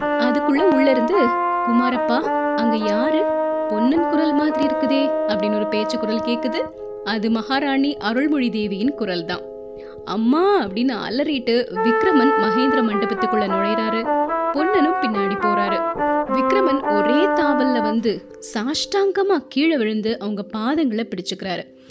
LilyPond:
\new Staff \with { instrumentName = "trombone" } { \time 4/4 \tempo 4 = 107 d'4 dis'4 f'4. dis'8 | d'4 dis'2 d'4 | dis'1 | gis'1~ |
gis'1~ | gis'4 a'2 g'8 fis'8 | e'4 d'8 e'8 fis'4 g'8 f'8 | e'8 d'8 c'4 d'2 | }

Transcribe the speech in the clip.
அதுக்குள்ள உள்ள இருந்து குமாரப்பா அங்க யாரு? பொன்னன் குரல் மாதிரி இருக்குதே அப்படின்னு ஒரு பேச்சு குரல் கேக்குது. அது மகாராணி அருள்மொழி தேவியின் குரல் தான் அம்மா அப்படின்னு அலறிட்டு விக்ரமன் மகேந்திர மண்டபத்துக்குள்ள நுழையிறாரு. பொன்னனும் பின்னாடி போறாரு. விக்ரமன் ஒரே தாவல்ல வந்து சாஷ்டாங்கமா கீழே விழுந்து அவங்க பாதங்களை பிடிச்சுக்கிறாரு.